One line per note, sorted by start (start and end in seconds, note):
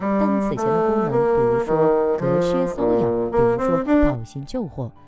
0.00 0.53 G3
0.56 1.10 A3
1.10 1.65 A#3
1.66 2.19 D#3
2.19 2.74 F3
2.76 3.31 A#2
3.31 3.57 A#3
3.57 3.85 C4
3.85 4.13 D4